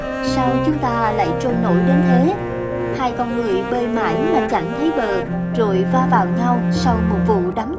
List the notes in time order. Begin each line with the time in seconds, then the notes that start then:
0.00 C4
0.74 A#3
1.51 F3
2.27 A#2
3.00 A#3
3.75 A3
4.51 A#3
5.27 F3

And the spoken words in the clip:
sao chúng ta lại trôi nổi đến thế? Hai con người bơi mãi mà chẳng thấy bờ, rồi va vào nhau sau một vụ đắm